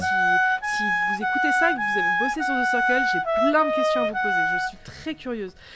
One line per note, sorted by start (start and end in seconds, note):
0.00 0.59 F#5
0.60 1.19 G#5
1.20 1.76 F#5
1.76 2.35 G#5
2.39 3.25 F#5
3.25 3.53 E5
3.53 4.11 D#5
4.12 4.71 F#5